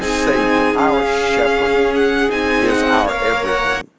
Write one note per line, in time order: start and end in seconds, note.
0.00 0.74 C4
0.00 0.77 D#4
0.00 3.05 G#4
0.00 0.77 G#5
0.74 2.28 C#4
0.74 2.29 C#4
0.74 1.93 F5
1.95 2.30 F#5
2.29 3.05 C4
2.29 3.06 D#4
2.29 2.68 G#5
2.68 3.07 F#5
3.05 3.81 A#3
3.05 3.81 A#4
3.05 3.81 C#5
3.05 3.44 F5
3.44 3.81 F#5